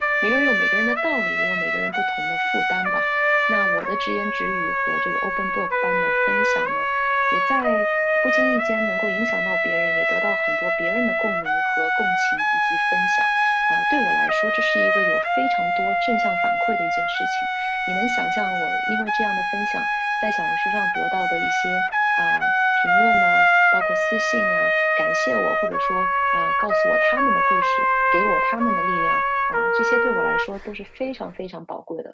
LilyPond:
\new Staff \with { instrumentName = "trumpet" } { \time 4/4 \tempo 4 = 63 d''4 e''4 fis''4 d''4 | cis''2 b'4 cis''4 | dis''4 e''2. | fis''4 gis''2 dis''4 |
f''2 fis''2 | gis''2 fis''4 gis''8 fis''8 | f''4 dis''2 cis''4 | dis''8 cis''8 c''4 cis''4 ais'4 | }